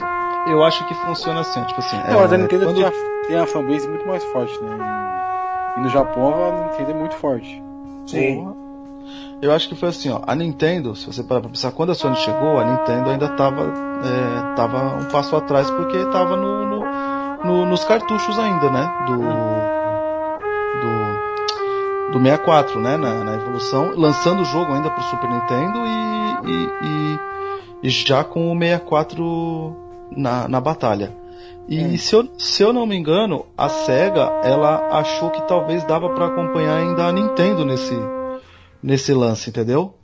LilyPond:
\new Staff \with { instrumentName = "trombone" } { \time 4/4 \tempo 4 = 50 f'4 fis'4 gis'2 | fis'4 dis'4 cis'2~ | cis'2 dis'4 cis'4~ | cis'4 c'4 cis'8 dis'8 f'4 |
dis'4 gis'4 g'2 | f'2 g'4 f'4~ | f'1 | dis'2 c'2 | }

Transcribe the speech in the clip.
Eu acho que funciona assim, tipo assim. É, mas a Nintendo quando- tem, a, tem a fanbase muito mais forte, né? E, e no Japão a Nintendo é muito forte. Sim. Porra. Eu acho que foi assim, ó. A Nintendo, se você parar pra pensar, quando a Sony chegou, a Nintendo ainda tava, é, tava um passo atrás porque tava no, no- no- nos cartuchos ainda, né? Do. Do. Do 64, né? Na, na evolução, lançando o jogo ainda pro Super Nintendo e, e, e- já com o 64 na, na batalha. E se, eu, se eu não me engano, a SEGA, ela achou que talvez dava pra acompanhar ainda a Nintendo nesse, nesse lance, entendeu?